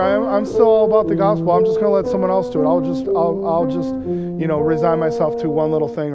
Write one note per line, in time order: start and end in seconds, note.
0.00 0.50 C4
0.52 1.03 A3
1.03 1.51 E3
1.51 2.02 A3
2.03 2.54 B3
2.54 3.05 C4
3.05 3.56 G3
3.58 4.04 C4
4.04 4.55 F3
4.56 5.96 A#3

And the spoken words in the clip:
I'm, I'm still all about the gospel. I'm just going to let someone else do it. I'll just, I'll, I'll just, you know, resign myself to one little thing,